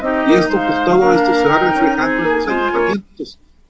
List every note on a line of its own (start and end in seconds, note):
0.00 0.24 C4
0.00 0.99 D#4
0.00 0.48 G4
0.00 0.49 D#5
0.27 0.49 A#3
0.48 0.97 G#3
0.48 0.97 C5
0.48 1.47 F5
1.00 1.48 A#3
1.00 1.49 D4
1.00 1.98 A#4
1.47 1.73 D#4
1.47 2.47 D#4
1.47 1.96 G5
1.74 1.98 C#4
1.98 2.22 C4
1.98 2.47 G#4
1.98 2.93 G#5
2.22 2.46 A#3
2.46 2.70 G#3
2.46 2.93 F4
2.46 2.71 C5
2.71 2.93 A#3
2.71 2.93 C#5